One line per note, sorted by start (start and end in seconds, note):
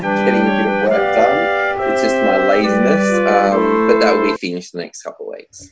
0.00 0.87 G3
0.00 0.87 D4
0.00 0.44 B4
0.00 0.89 G5
0.44 0.66 C#5
0.66 0.88 B4
0.89 1.76 B3
0.89 3.06 G4
0.89 1.77 D5
0.89 1.77 F5
1.77 2.63 C4
1.77 2.63 C5
1.77 2.62 E5
2.62 3.49 G3
2.62 3.50 B4
2.62 3.49 D5
3.06 3.49 F4
3.49 4.36 A3
3.49 4.36 E4
3.49 4.36 A4
3.49 4.36 C5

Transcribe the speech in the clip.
getting a bit of work done. It's just my laziness, um, but that will be finished the next couple of weeks.